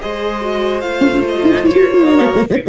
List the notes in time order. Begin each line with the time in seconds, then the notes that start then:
0.00 G#3 G#4 C5 D#5
0.41 F#4
0.80 A3 F4 F5
1.28 D#5
1.65 A#3 C#5
2.04 F#4 A#4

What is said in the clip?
we did not hear a 12 hour stream.